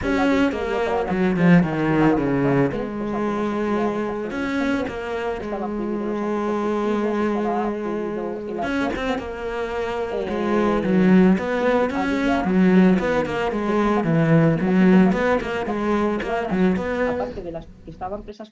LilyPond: \new Staff \with { instrumentName = "cello" } { \time 4/4 \tempo 4 = 111 cis'4 ais4 fis8 f8 dis4 | cis4 gis2. | cis'4 ais4 gis2~ | gis1 |
cis'8 c'8 ais2 gis4 | fis4 b4 cis'4 fis4 | b8 ais8 gis4 e4 fis4 | b8 ais8 gis4 ais8 fis8 b4 | }